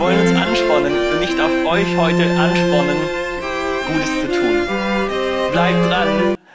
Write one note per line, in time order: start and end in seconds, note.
0.00 0.45 F3
0.00 0.44 C4
0.00 0.35 A4
0.00 0.85 F5
0.35 0.43 A#4
0.43 0.88 A3
0.43 1.27 F4
0.43 0.85 C5
0.88 1.27 A#3
0.88 1.28 D5
0.88 1.72 G5
1.27 1.69 C4
1.27 1.69 E4
1.27 4.66 C5
1.70 2.96 F3
1.70 3.41 F4
1.70 3.40 A5
2.96 3.39 F4
3.40 3.82 E4
3.40 3.83 G4
3.40 4.25 G5
3.82 4.24 C4
3.82 4.27 D#4
4.24 4.67 D4
4.24 4.67 F4
4.24 5.08 F5
4.67 5.09 G3
4.67 5.51 G4
4.67 5.09 B4
5.08 5.51 C4
5.08 5.94 C5
5.08 5.51 D#5
5.52 5.94 F3
5.52 5.94 G#4
5.52 6.35 D5
5.94 6.35 G3
5.94 6.15 G4
5.94 6.35 B4
6.16 6.35 F4